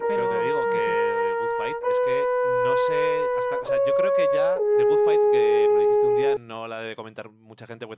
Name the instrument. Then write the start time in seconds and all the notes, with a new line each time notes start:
horn
0.00 A#4
1.82 B4
3.66 C#5
4.56 G#4